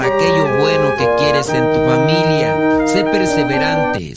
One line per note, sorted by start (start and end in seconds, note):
0.00 0.48 G3
0.00 0.97 G4
0.00 0.48 C#5
0.00 0.45 A#5
0.45 0.96 G#3
0.45 0.96 C5
0.45 1.42 G#5
0.97 1.46 A#3
0.97 1.46 F4
0.97 1.44 D5
1.44 2.53 D#3
1.44 3.50 D#4
1.44 3.50 A#4
1.44 2.79 G5
2.53 3.26 D#4
2.79 3.03 F5
3.05 3.98 G5
3.27 3.51 D4
3.50 3.74 C4
3.50 3.98 D4
3.50 3.98 D5
3.74 3.98 B3